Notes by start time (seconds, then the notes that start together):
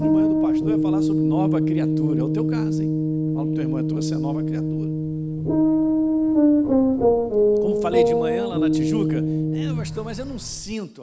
0.00 D#4
0.61 D#3
5.48 D#4
6.34 D4
6.68 C4
7.00 A#3
7.29 G#3
7.91 A#3
8.52 D#3